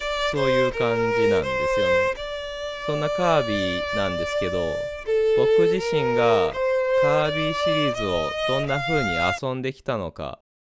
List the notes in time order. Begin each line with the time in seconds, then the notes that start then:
0.00 D5
0.35 C5
0.72 A#4
1.42 C5
2.16 D5
5.06 A4
5.78 A#4
6.53 C5
7.24 D5
7.94 D#5
8.67 F5